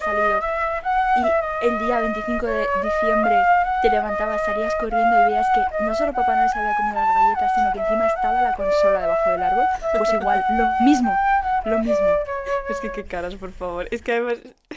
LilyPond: \new Staff \with { instrumentName = "flute" } { \time 4/4 \tempo 4 = 147 dis''4 e''4 fis''4 e''8 dis''8~ | dis''2 cis''4 dis''4 | f''4 fis''4 dis''2 | f''4 fis''4 dis''8 e''8 fis''4 |
gis''4 a''4 fis''4 e''4 | fis''4 d''4 e''4 fis''4 | e''4 fis''2 g''4 | fis''8 e''8 d''4 cis''2 | }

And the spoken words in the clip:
salido y el día 25 de diciembre te levantabas, salías corriendo y veías que no solo Papá Noel se había comido las galletas, sino que encima estaba la consola debajo del árbol. Pues igual, lo mismo, lo mismo. Es que qué caras, por favor. Es que además,